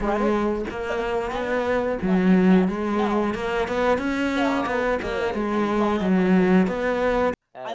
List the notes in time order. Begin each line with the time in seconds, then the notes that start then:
0.00 G#3
0.70 A#3
1.32 B3
2.02 F#3
2.68 G#3
3.34 A#3
3.68 B3
3.98 C#4
4.65 B3
5.02 A#3
5.34 G#3
6.00 F#3
6.67 B3